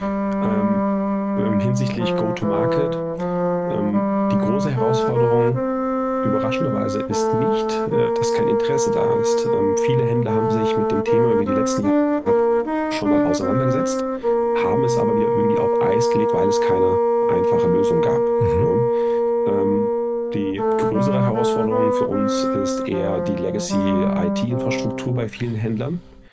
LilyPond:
\new Staff \with { instrumentName = "bassoon" } { \time 4/4 \tempo 4 = 76 g2~ g8 f8 e4 | f4 g4 a8 ais8 c'4~ | c'4 a4 ais2~ | ais4 a4 ais8 c'8 d'8 ais8 |
dis'8 d'8 c'4 ais2~ | ais1~ | ais2 a8 g8 a8 b8 | c'4 f4 g4 c4 | }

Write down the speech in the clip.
Ähm, ähm, hinsichtlich Go-to-Market, ähm, die große Herausforderung überraschenderweise ist nicht, äh, dass kein Interesse da ist. Ähm, viele Händler haben sich mit dem Thema über die letzten Jahre schon mal auseinandergesetzt, haben es aber wieder irgendwie auf Eis gelegt, weil es keine einfache Lösung gab. Mhm. Ja. Ähm, die größere Herausforderung für uns ist eher die Legacy IT-Infrastruktur bei vielen Händlern.